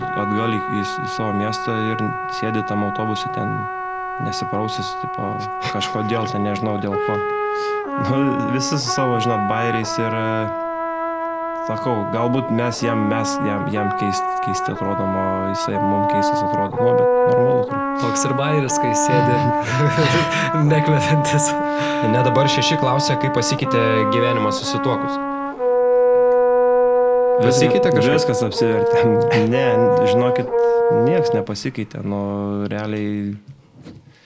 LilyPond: \new Staff \with { instrumentName = "trombone" } { \time 4/4 \tempo 4 = 61 fis'1~ | fis'2. gis'4 | cis'4 fis'4 e'2~ | e'4 cis'4 fis'4 e'4 |
d'4 b4 cis'4 d'4 | e'4 d'2. | c'4 cis'4 b2~ | b4 ais4 b4 ais4 | }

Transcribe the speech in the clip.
atgal į, į, į savo miestą ir sėdi tam autobusu ten nesiprausis, tipo, kažkodėl, ten nežinau dėl ko. Nu, visi su savo, žinot, bairiais ir sakau, galbūt mes jam, mes jam, jam keist, keisti atrodom, o jisai mums keistas atrodo, nu, bet normalu turbūt. Toks ir bairis, kai sėdi nekvepiantis. Ne dabar šeši klausia, kaip pasikeitė gyvenimas susituokus. Pasikeitė kažkas? Viskas apsivertė. Ne, žinokit, nieks nepasikeitė. Nu, realiai